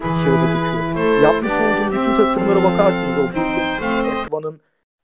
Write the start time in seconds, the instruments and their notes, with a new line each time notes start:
0.00 double bass E3, saxophone E4, viola G#4, oboe B4
0.94 double bass A3, viola A4, oboe C5
1.41 double bass B3, saxophone D4, viola G4, oboe D5
1.90 double bass C4, saxophone C4, oboe E5
2.36 double bass F3, viola A4, oboe F5
3.30 double bass C4, saxophone D#4, viola C5, oboe G5
3.79 double bass A3, saxophone C4, oboe F5
4.03 oboe D#5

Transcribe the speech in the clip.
kağıda döküyorum. Yapmış olduğum bütün tasarımlara bakarsınız. O Williams'ın F1'ın